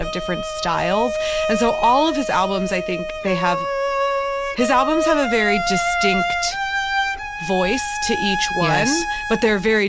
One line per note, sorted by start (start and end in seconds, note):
0.01 3.25 D#5
3.25 4.56 C#5
4.57 5.22 D#5
5.22 6.51 F5
6.51 7.16 G5
7.18 9.78 G#5